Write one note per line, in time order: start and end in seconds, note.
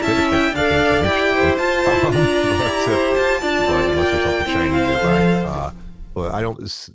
0.00 0.51 C#4
0.00 0.52 E4
0.00 0.54 E5
0.00 0.28 A5
0.31 0.55 G5
0.51 1.03 D4
0.51 1.06 A4
0.51 1.33 D5
0.51 1.03 F5
1.03 1.58 E4
1.03 1.58 G4
1.03 1.55 G5
1.33 2.12 C5
1.57 1.83 F4
1.57 2.64 F4
1.57 2.10 A5
1.83 2.09 E4
2.09 2.62 D4
2.09 2.88 D5
2.09 3.14 A#5
2.64 3.16 E4
2.64 3.40 G4
2.88 3.40 C5
3.14 3.42 F4
3.14 3.92 A5
3.40 3.65 D4
3.40 4.45 F4
3.40 4.45 D5
3.65 3.91 C4
3.93 4.45 A#3
3.93 4.72 G5
4.45 4.98 C4
4.45 4.96 E4
4.45 5.51 C5
4.72 5.50 F5
4.96 5.54 F3
4.96 5.48 A4